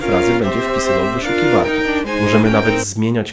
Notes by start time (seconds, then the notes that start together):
0.00 C#4 F4 A#4 F5
0.42 C4 G4 C5 E5
1.20 D4 A#4 F5
1.26 F4
1.62 D#4 G5
1.85 D4
2.03 G#3 D#4 C5 G#5
2.44 A#3 C#4 A#4 G5
2.62 C4 D#4